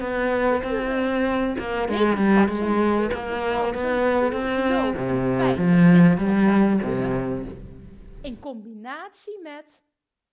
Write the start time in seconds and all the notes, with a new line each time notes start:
0.00 B3
0.63 C4
1.59 A#3
1.88 G#3
2.17 G3
2.48 G#3
3.13 A#3
3.74 B3
4.32 C4
4.96 C3
5.57 F3
6.17 G3
6.82 C3